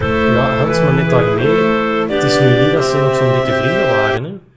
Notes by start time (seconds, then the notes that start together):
0.00 A3 E4 A4 C5
0.67 E3 B4
1.05 G#4
1.37 A3 A4 C5
2.08 B3 D4 G4 D5
2.77 C4 E5
3.48 G4 C5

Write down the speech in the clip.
Ja, Hans, maar net daarmee... Het is nu niet dat ze nog zo'n dikke vrienden waren, hè.